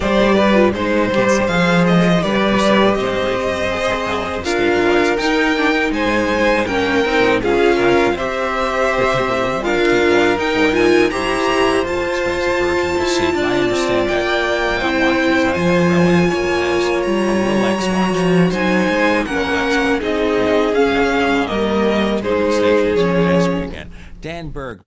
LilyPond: <<
  \new Staff \with { instrumentName = "violin" } { \time 4/4 \tempo 4 = 81 d''4 c''4 f''8 dis''8 d''4 | dis''2 f''4 g''4 | gis''4 g''4 f''4 e''4~ | e''4 f''4 g''8 gis''8 ais''4 |
a''2. g''4~ | g''4 gis''2 ais''4~ | ais''4 gis''4 fis''4 dis''4 | f''4 dis''4 c''4 cis''4 | }
  \new Staff \with { instrumentName = "violin" } { \time 4/4 c''8 b'8 c''2 b'4 | c''2 ais'2 | c''4 ais'4 gis'8 ais'8 c''4~ | c''4 ais'2 c''4~ |
c''2 d''2 | c''2 cis''2~ | cis''4 c''4 ais'4 gis'4~ | gis'4 ais'4 gis'2 | }
  \new Staff \with { instrumentName = "viola" } { \time 4/4 g'8. f'16 dis'8 g'8 gis'4 g'4~ | g'4 gis'4 f'4 dis'8 d'16 dis'16~ | dis'4 cis'8 dis'8 f'4 g'4~ | g'4 f'4 dis'8 f'8 g'4 |
f'1 | e'4 f'2. | fis'4 dis'4 cis'4 dis'4 | cis'4 ais4 dis'4 cis'4 | }
  \new Staff \with { instrumentName = "cello" } { \time 4/4 g4 gis8 g8 f4 g4 | c'2 d'4 dis'4 | gis4 ais8 c'8 cis'4 c'4~ | c'4 d'4 dis'4 e'4 |
f'4. e'8 d'8 c'8 ais4 | c'4 f4 ais4 g4 | fis8 f8 fis8 gis8 ais4 c'4 | cis'4 g4 gis4 f4 | }
>>